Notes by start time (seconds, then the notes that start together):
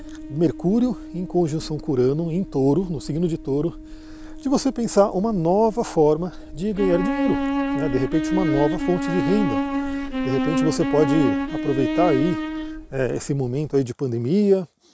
0.00 D#4
6.77 C#4
8.11 D#4
8.78 C#4
10.11 C4
10.80 C#4
11.48 D#4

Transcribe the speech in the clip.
Mercúrio em conjunção com Urano, em touro, no signo de touro, de você pensar uma nova forma de ganhar dinheiro. Né? De repente, uma nova fonte de renda. De repente, você pode aproveitar aí é, esse momento aí de pandemia,